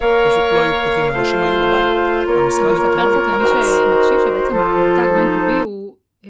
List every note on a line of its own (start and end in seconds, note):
0.00 1.13 A#3
0.00 1.13 A#4
0.00 1.11 C#5
0.00 2.25 F5
1.13 2.26 A3
1.13 3.38 F4
1.13 2.26 C5
2.26 3.39 A#3
2.26 4.51 A#4
2.26 3.38 C#5
3.38 4.52 D#3
3.38 4.52 F#4
3.38 5.65 C5
4.51 5.65 F3
4.51 5.10 F4
4.51 5.65 A4
5.10 5.65 D#4